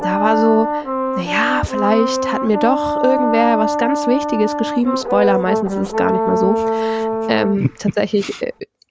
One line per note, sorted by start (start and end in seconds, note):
0.00 0.84 D4
0.84 1.24 C4
1.24 1.67 D4
1.68 2.51 C4
2.51 4.83 D4
4.83 5.04 C4
5.06 5.44 B3
5.44 5.65 A3
5.67 5.88 G3
5.89 7.58 A3